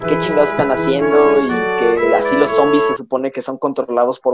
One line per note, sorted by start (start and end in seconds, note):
0.00 0.23 E3
0.00 0.95 E4
0.00 0.95 G#4
0.00 1.00 B4
0.23 0.47 F#3
0.47 0.72 G#3
0.75 0.97 E3
0.95 1.22 A3
0.95 1.48 C#4
0.95 1.44 E4
0.95 1.49 C#5
1.22 1.47 G#3
1.48 1.98 F#3
1.48 1.97 F#4
1.48 1.98 A4
1.48 1.96 D5
1.96 2.47 G#3
1.96 2.96 E4
1.96 2.47 B4
1.96 2.21 E5
2.23 2.47 D5
2.47 2.96 A3
2.47 2.96 A4
2.47 2.96 C#5